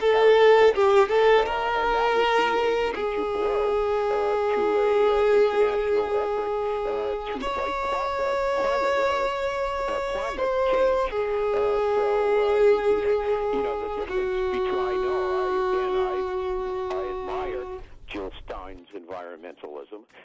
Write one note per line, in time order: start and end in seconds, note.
0.00 0.74 A4
0.74 1.08 G4
1.08 1.45 A4
1.45 2.93 A#4
2.95 7.39 G#4
7.41 10.37 C#5
10.37 11.10 C5
11.10 14.06 G#4
14.08 17.79 F#4